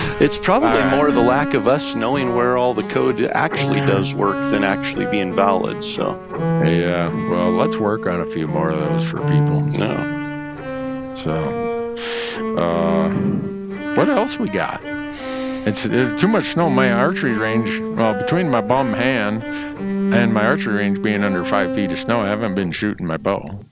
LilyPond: \new Staff \with { instrumentName = "double bass" } { \time 4/4 \tempo 4 = 85 gis4 cis'2 fis4 | gis4 cis4 cis'4 b8 a8 | gis8 fis8 e4 a2 | f8 e8 d4 d'4 c'4 |
ais4. a8 g4. d'8~ | d'8 dis'8 d'8 c'4 d'4 g8~ | g8 a4 b4 c'4 d'8 | g2 c'2 | }